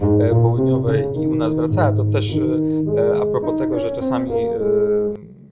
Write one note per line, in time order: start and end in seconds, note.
0.00 0.28 G#2
0.30 0.56 A#2
0.56 0.84 C3
0.86 1.14 C#3
1.14 1.69 D#3
1.69 2.26 G#2
2.31 2.85 D#3
2.85 3.42 G#3
3.42 3.71 D#4
3.72 4.00 C#4
4.00 4.28 C4
4.30 4.58 A#3
4.58 5.16 G#3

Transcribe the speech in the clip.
e, Południowej i u nas wracała, to też e, a propos tego, że czasami